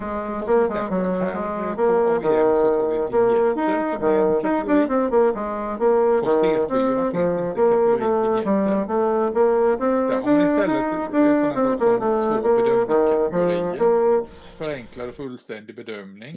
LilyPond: \new Staff \with { instrumentName = "bassoon" } { \time 4/4 \tempo 4 = 135 gis4 ais8 gis8 fis4 gis4 | ais4 dis2 ais4 | dis'4 dis4 dis'8 d'8 c'8 ais8 | gis4 ais4 dis4 c'4 |
f4 ais4 a4 g4 | a4 ais4 c'4 d'4 | dis'4 d'4 c'8 ais8 a4 | ais4 dis4 f4 ais4 | }